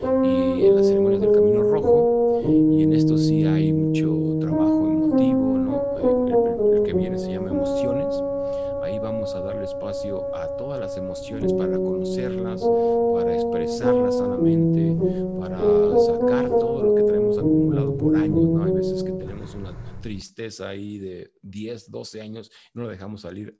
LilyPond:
\new Staff \with { instrumentName = "tuba" } { \time 4/4 \tempo 4 = 100 c'4 g4 gis4 ais4 | dis2.~ dis8 dis'8~ | dis'8 c'4 cis'8 b8 ais8 gis8 fis8~ | fis8 cis'2.~ cis'8~ |
cis'2. fis4~ | fis4 ais2 b4 | e4 fis4 gis8 ais8 b8 ais8 | gis4 dis8 cis8 dis8 e8 fis4 | }